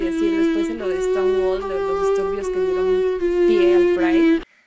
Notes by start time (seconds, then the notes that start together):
0.00 E4
0.79 F#4
1.60 G4
2.40 F#4
3.19 F4
3.98 E4